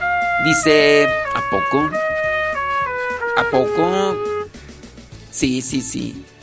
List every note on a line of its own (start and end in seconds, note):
0.00 0.62 F5
0.62 1.25 D#5
1.25 1.89 C#5
1.91 2.54 D#5
2.54 2.86 C#5
2.86 3.18 B4
3.20 3.51 A#4
3.51 4.48 G#4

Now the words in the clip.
Dice, ¿a poco? ¿A poco? Sí, sí, sí.